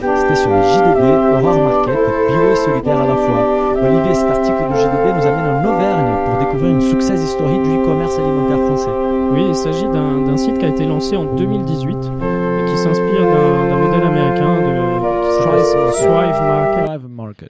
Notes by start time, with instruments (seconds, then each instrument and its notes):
0.00 tuba B3, saxophone D4, viola G4, flute G5
0.49 flute F5
0.94 tuba C4, saxophone C4, flute E5
1.41 saxophone D4, flute D5
1.66 tuba B3
1.86 tuba A3, saxophone E4, viola A4, flute C5
2.82 tuba B3, saxophone D4, viola G4, flute D5
3.74 tuba C4, saxophone C4, flute E5
4.69 tuba A3, viola A4, flute F5
5.61 tuba B3, saxophone D4, viola G4
6.57 saxophone C4, tuba C4, flute E5
11.30 tuba C3
12.19 tuba F3, viola A4, flute C5
13.15 saxophone F4
15.00 tuba A#3, viola A#4, flute D5
15.47 tuba A3
15.93 tuba G3, saxophone G4, flute E5